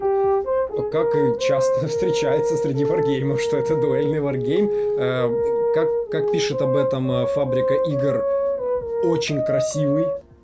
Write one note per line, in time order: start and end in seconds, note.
0.00 0.44 G4
0.44 0.67 C5
0.69 0.91 G#4
0.91 1.37 A#4
1.37 1.83 C5
1.83 2.73 A#4
2.73 3.19 A4
3.19 4.22 A#4
4.24 5.14 G#4
5.14 6.06 A#4
6.06 6.50 G#4
6.50 6.96 C5
7.01 7.45 C#5
7.45 7.90 C5
7.90 8.58 C#5
8.58 8.81 B4
8.81 9.26 A#4
9.28 9.72 D#5
9.72 10.18 C#5